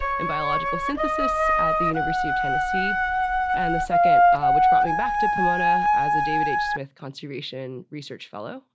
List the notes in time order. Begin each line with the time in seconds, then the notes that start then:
0.00 C#5
0.96 D#5
1.94 F#5
3.88 F5
4.38 F#5
4.83 G#5